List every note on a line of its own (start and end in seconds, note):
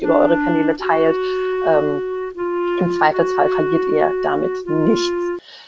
0.00 0.77 D4
0.78 2.32 F#4
2.35 3.09 F4
3.09 4.63 F#4
4.63 5.39 F4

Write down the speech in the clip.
über eure Kanäle teilt. Ähm, Im Zweifelsfall verliert ihr damit nichts.